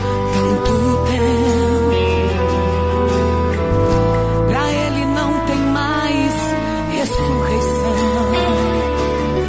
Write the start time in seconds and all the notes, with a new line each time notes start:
0.00 B3
1.16 A#3
2.35 B3
3.54 E3
4.74 E4
5.87 D#4
7.07 B3